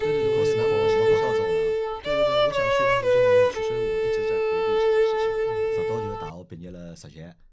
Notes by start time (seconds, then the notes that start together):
0.00 A4
2.04 D5
2.52 C#5
3.02 B4
3.54 A4